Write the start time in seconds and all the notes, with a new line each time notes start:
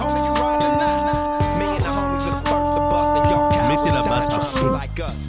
0.00 D4
1.84 C#4
2.42 D4
4.50 C4